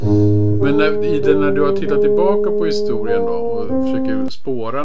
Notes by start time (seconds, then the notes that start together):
0.01 G#2
0.59 G#3
1.21 G3
1.85 G#3
3.06 A#3
3.68 C4